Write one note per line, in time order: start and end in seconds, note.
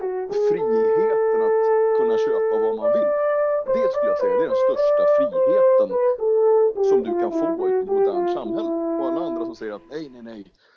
0.00 0.28 F#4
0.30 0.57 G#4
0.57 2.81 A4
2.81 3.65 D5
3.66 3.93 C5
3.93 4.20 D5
4.20 4.48 B4
4.48 4.75 C5
4.75 5.31 D5
5.32 5.88 C5
5.89 6.17 B4
6.18 6.74 A4
6.75 7.03 G4
7.06 7.30 F4
7.30 7.58 E4
7.58 7.86 F#4
7.87 8.12 G4
8.12 8.40 F4
8.44 9.56 E4